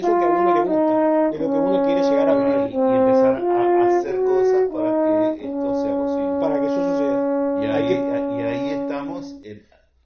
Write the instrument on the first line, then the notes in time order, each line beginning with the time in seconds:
horn
0.02 F4
0.66 D#4
1.37 C#4
2.70 C4
3.37 F4
4.06 F#4
4.69 D#4
5.41 C#4